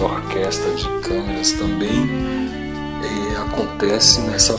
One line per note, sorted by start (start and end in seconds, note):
0.00 0.21 D#4
0.22 0.41 G4
0.41 0.83 G#4
0.83 1.03 G4
1.05 1.24 F4
1.24 1.85 D#4
1.85 2.06 D4
2.07 2.49 C4
2.51 4.52 D4